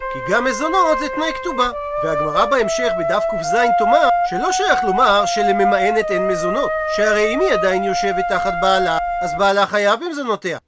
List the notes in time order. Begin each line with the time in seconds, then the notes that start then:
0.00 C5
1.71 D5
2.58 E5
3.42 F5
4.26 F#5
5.16 F5
6.00 D#5
7.68 F5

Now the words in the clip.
כי גם מזונות זה תנאי כתובה. והגמרא בהמשך בדף ק"ז תאמר שלא שייך לומר שלממאנת אין מזונות, שהרי אם היא עדיין יושבת תחת בעלה, אז בעלה חייב במזונותיה.